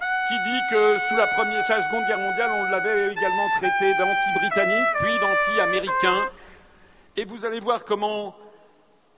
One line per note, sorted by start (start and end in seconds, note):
0.00 3.15 F#5
3.15 3.60 A5
3.63 4.51 G5
4.51 4.93 E5
4.93 5.84 D5
5.87 6.32 C5